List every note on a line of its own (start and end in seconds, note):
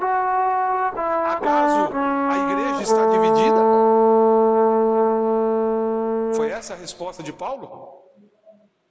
0.00 0.92 F#4
0.96 1.42 E4
1.43 1.90 D4
1.90 2.82 C#4
2.83 6.52 A3